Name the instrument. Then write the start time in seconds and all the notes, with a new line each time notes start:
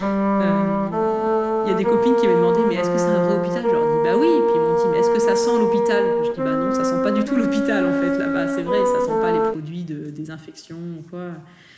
bassoon
0.00 G3
0.90 A3
1.83 A#3
2.74 F3
3.62 A#3
6.36 C4
7.26 C#4
8.65 B3
9.07 A3